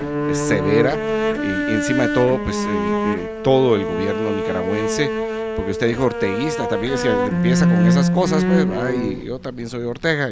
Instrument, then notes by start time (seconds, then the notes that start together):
cello
0.00 D3
0.91 A3
1.35 D4
2.30 G#3
3.17 A3
5.95 A#3
6.88 B3
7.29 F3
8.25 F#3
8.70 B2